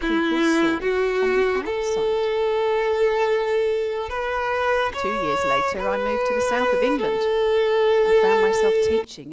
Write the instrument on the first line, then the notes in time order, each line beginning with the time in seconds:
violin
0.01 E4
0.81 F#4
1.65 A4
4.09 B4
4.93 C#5
5.78 B4
6.98 A4